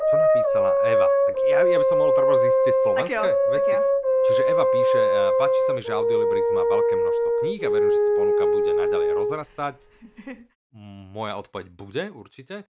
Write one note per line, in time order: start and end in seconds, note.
0.00 0.44 D#5
0.44 1.33 C#5
1.34 3.13 C5
3.15 4.03 C#5
4.03 5.82 C5
5.84 7.59 A#4
7.59 9.38 G#4